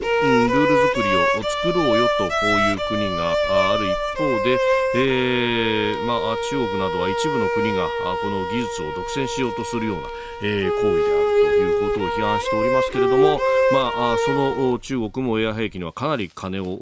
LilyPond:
\new Staff \with { instrumentName = "violin" } { \time 4/4 \tempo 4 = 130 ais'4 b'4 cis''4 d''4~ | d''4 e''4 d''2~ | d''4 c''2 ais'4~ | ais'1~ |
ais'1~ | ais'2. gis'4~ | gis'2 ais'4 c''4 | g'4 c''4 ais'2 | }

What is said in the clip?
ルール作りを作ろうよという国がある一方方で、えーまあ、中国などは一部の国がこの技術を独占しようとするような、えー、行為であるということを批判しておりますけれども、まあ、その中国もエア兵器にはかなり金を